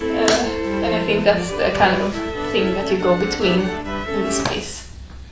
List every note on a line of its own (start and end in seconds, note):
0.00 0.64 A3
0.00 0.42 C4
0.00 0.42 E4
0.00 0.41 A4
0.42 1.29 E4
0.42 1.48 A4
0.42 1.27 C5
0.64 0.85 G3
0.85 1.06 F3
1.06 1.27 E3
1.27 1.49 F3
1.27 1.47 F4
1.27 2.12 D5
1.47 1.71 D3
1.47 1.58 G4
1.47 1.60 B4
1.61 1.70 A4
1.61 1.71 C5
1.70 2.13 G3
1.70 1.89 G4
1.70 2.12 B4
1.89 2.11 F#4
2.12 2.34 A3
2.12 2.34 E4
2.12 3.39 A4
2.12 2.97 E5
2.34 2.55 B3
2.34 2.56 D4
2.56 2.77 C#4
2.56 2.79 E4
2.80 3.01 A3
2.80 2.97 C#4
2.97 4.04 D4
2.97 3.19 D4
2.97 3.40 F#5
3.19 3.41 C4
3.39 3.62 B3
3.39 3.61 G4
3.39 3.58 E5
3.58 3.84 A3
3.58 3.85 A4
3.58 3.79 F#5
3.84 4.05 G3
3.84 4.05 B4
3.84 4.45 E5
4.05 4.45 A3
4.05 4.45 C#4
4.05 4.26 A4
4.26 4.45 G4